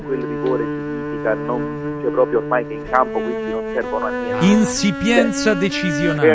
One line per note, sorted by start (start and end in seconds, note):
0.00 2.86 D3
2.87 3.81 A3
3.81 4.75 B3
4.75 5.70 C#4
5.70 6.18 D4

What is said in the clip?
quel rigore significa non c'è proprio ormai che in campo questi non servono a niente. Insipienza decisionale.